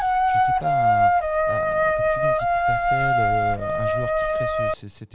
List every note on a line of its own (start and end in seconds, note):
0.00 0.59 F#5
0.62 1.21 F5
1.21 2.38 D#5
2.38 3.56 F5
3.57 4.74 D#5